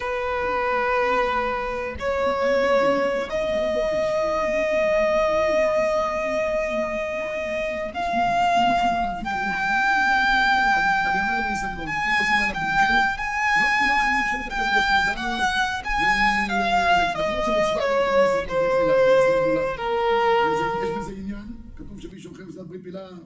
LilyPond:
\new Staff \with { instrumentName = "violin" } { \time 4/4 \tempo 4 = 91 b'2. cis''4~ | cis''4 dis''2.~ | dis''1 | f''2 g''2~ |
g''2 gis''4 g''4 | gis''2 g''4 fis''4 | gis''4 f''4 dis''4 cis''4 | c''2 ais'2 | }